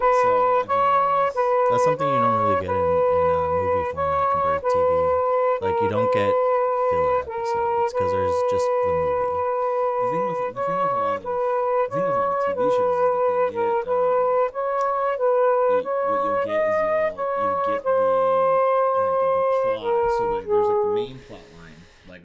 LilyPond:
\new Staff \with { instrumentName = "saxophone" } { \time 4/4 \tempo 4 = 91 b'4 cis''4 b'4 cis''4 | b'2 cis''4 b'4~ | b'8 ais'8 b'2 ais'4 | b'1 |
cis''4 b'4 cis''4 b'4~ | b'8 ais'8 b'4 cis''4 b'4 | cis''4 dis''4 cis''4 c''4~ | c''2 ais'4 gis'4 | }